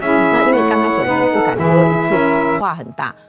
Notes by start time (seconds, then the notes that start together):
0.00 C#4 E4 G#4 E5
0.52 A3 C#5 F#5
1.04 B3 D#4 B4
1.30 A4
1.55 E3 E4 G#4 E5
2.08 C#4 A#4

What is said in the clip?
嗯、那因为刚开始我们不敢说一次跨很大。